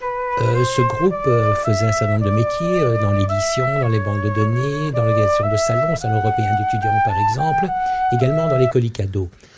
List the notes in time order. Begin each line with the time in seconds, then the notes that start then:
0.00 B4
0.53 C5
1.09 D5
1.63 E5
2.20 D5
3.28 E5
3.82 C#5
4.93 D5
5.42 E5
6.00 F#5
6.80 G5
7.07 A5
7.38 G5
7.66 F#5
8.20 E5